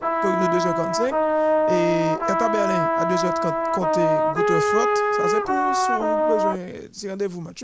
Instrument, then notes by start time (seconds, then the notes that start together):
trombone
0.01 E4
1.11 D#4
2.19 E4
3.81 D#4
4.35 G#4
5.47 F#4
6.00 D#4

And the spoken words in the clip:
Torino 2h45. Et Hertha Berlin à 2h30 contre Gutterfort. Ça, c'est pour son besoin de rendez-vous match.